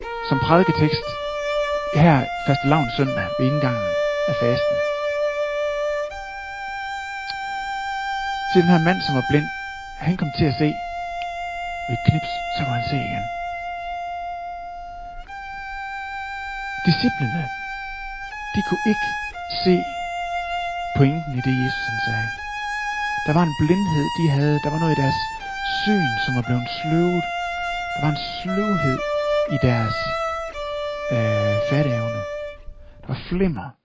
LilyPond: \new Staff \with { instrumentName = "violin" } { \time 4/4 \tempo 4 = 59 ais'4 d''4 f''4 d''4~ | d''2 g''2~ | g''2 f''2~ | f''2. g''4~ |
g''2 gis''4 f''4~ | f''4 g''4 gis''4 ais''4 | a''4 g''4 f''2 | e''8 d''8 e''4 d''2 | }